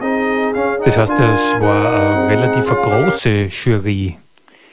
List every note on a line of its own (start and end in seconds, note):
0.00 0.53 C4
0.00 0.55 D#4
0.00 1.07 G#4
0.00 0.53 D#5
0.54 1.05 C#4
0.54 0.78 C#4
0.54 0.80 F5
0.78 1.05 D#4
0.78 1.08 F#5
1.05 1.59 D4
1.05 1.60 F4
1.05 2.14 A#4
1.05 1.61 G#5
1.60 2.13 D#4
1.60 2.65 D#4
1.60 2.67 F#5
2.13 2.66 C4
2.13 2.94 G#4
2.65 3.19 C#4
2.65 2.90 F4
2.65 3.19 F5
2.90 3.17 G4
2.90 3.19 A#4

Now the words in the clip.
Das heißt, es war eine relativ große Jury.